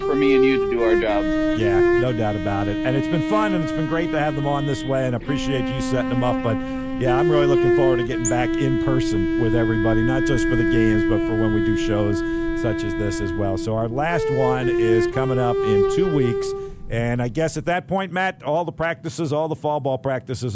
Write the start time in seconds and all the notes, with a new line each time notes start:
0.00 G4
0.78 F4
1.08 D#4
1.59 F4
2.05 D#4
5.26 C4
7.05 F4
8.09 E4
14.09 A4
14.60 F4
15.13 G4